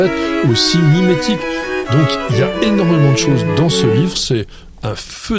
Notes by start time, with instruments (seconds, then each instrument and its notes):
0.00 cello C#4, viola E4, violin A#4 E5
0.25 violin G#4
0.48 cello D#4, viola D#4, violin F#4 F#5
0.92 cello B3, violin B4
1.40 viola E4, cello E4, violin G#5
1.62 cello D#4, viola F#4
1.85 cello C#4, viola G#4, violin C#5 E5
2.19 violin B4
2.26 cello F#3, viola F#4, violin A4 D5
2.53 cello G#3, viola E4, violin B4
2.75 cello A3, violin C#5
3.00 violin A4
3.19 cello E3, violin B4
3.45 viola D4, violin G#4
3.66 cello F#3, viola C#4, violin F#4 A4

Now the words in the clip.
être aussi mimétiques. Donc il y a énormément de choses dans ce livre, c'est un feu